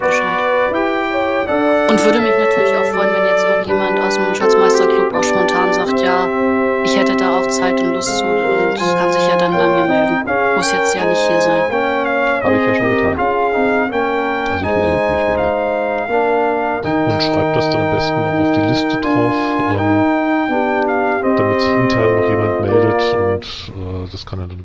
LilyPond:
<<
  \new Staff \with { instrumentName = "trumpet" } { \time 4/4 \tempo 4 = 82 d''4 g''4 fis''4 e''4 | d''4 b'4 a'8 g'8 d''4 | e''2. f''4 | gis''4 g''4 f''8 g''8 gis''4 |
g''8 f''8 dis''4 f''4 g''4 | gis''4 f''2 g''4~ | g''2 gis''4 g''4~ | g''8 f''8 dis''2 d''4 | }
  \new Staff \with { instrumentName = "horn" } { \time 4/4 b'4. cis''8 d''4 cis''4 | d''4 g'4 fis'4 g'4~ | g'2. gis'8 ais'8 | c''4 cis''8 dis''8 gis'8 ais'8 c''4 |
cis''4 c''8 ais'8 gis'4 ais'4 | c''2 ais'2~ | ais'1 | g'2 f'2 | }
  \new Staff \with { instrumentName = "trombone" } { \time 4/4 fis'4 g'4 a'2~ | a'4 d'4 c'4 d'4 | c'1 | f'4. dis'8 cis'4 dis'4 |
cis'4 gis'8 g'8 f'8 dis'8 cis'4 | dis'2 d'4 dis'4~ | dis'2 f'4 dis'4 | d'4 c'2 ais4 | }
  \new Staff \with { instrumentName = "tuba" } { \time 4/4 b4 e'4 d'4 a8 g8 | fis4 g4 a4 b4 | c'2. gis8 g8 | f4 ais8 c'8 cis'4 gis4 |
ais4 c'4 cis'8 c'8 ais4 | gis2 ais4 dis4~ | dis4 dis'4 d'4 dis'4 | b4 c'4 a4 ais4 | }
>>